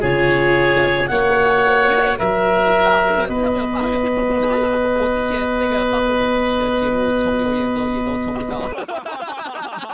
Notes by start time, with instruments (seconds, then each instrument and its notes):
0.00 tuba C#3, viola F4, oboe G#4, clarinet C#5
1.07 tuba A#3, viola F#4, oboe C#5, clarinet F#5
2.18 tuba F#3, oboe A#4, clarinet E5
3.26 tuba B3, oboe B4, clarinet D#5